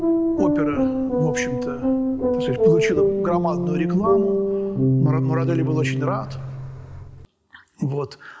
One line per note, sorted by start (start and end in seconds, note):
0.00 0.37 E4
0.37 0.74 D4
0.75 1.09 C4
1.09 1.82 B3
1.82 2.18 C4
2.21 2.57 B3
2.57 2.94 A3
2.94 3.28 G3
3.28 4.01 F3
4.04 4.75 G3
4.75 6.22 C3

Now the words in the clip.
опера, в общем-то, так сказать, получила громадную рекламу, Мурадели был очень рад. Вот.